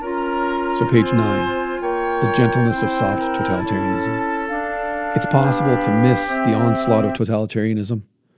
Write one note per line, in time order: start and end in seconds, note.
0.00 0.89 C#4
0.00 2.71 F4
0.00 0.90 A#4
0.00 0.92 A#5
0.89 1.79 C4
0.89 1.81 C5
0.89 1.81 G#5
1.81 2.67 A#3
1.81 2.71 C#5
1.81 3.57 G5
2.67 3.57 C4
2.67 4.49 E4
2.67 3.16 C5
3.17 3.62 A#4
3.57 4.49 C#4
3.57 4.47 A5
3.64 5.41 A4
4.48 6.28 D4
4.48 5.35 D4
4.48 6.27 F5
5.35 6.25 B3
5.35 7.18 G4
6.26 7.16 C4
6.26 7.18 C4
6.26 7.17 E5